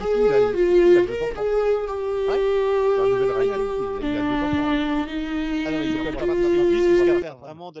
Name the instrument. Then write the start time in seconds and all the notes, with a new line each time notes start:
viola
0.00 G#4
0.54 F4
1.08 A#4
1.35 G#4
1.87 G4
4.01 D4
5.06 D#4
6.20 F4